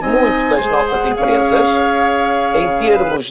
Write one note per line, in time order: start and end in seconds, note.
0.00 0.58 C4
0.00 0.58 D#4
0.00 0.56 D#5
0.00 0.87 G#5
0.56 1.16 G#3
0.56 3.17 G#4
0.56 1.14 C5
0.88 1.16 F#5
1.16 2.62 C#4
1.16 2.89 C#5
1.16 3.17 F5
2.62 3.17 C#3
2.92 3.17 B4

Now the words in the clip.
muito das nossas empresas em termos